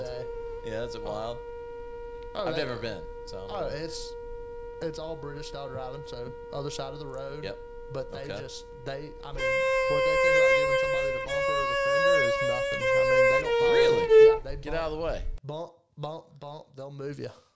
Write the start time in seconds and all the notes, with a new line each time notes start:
0.00 A#4
9.38 C5
11.28 C#5
12.80 C5
13.44 A#4
14.07 A4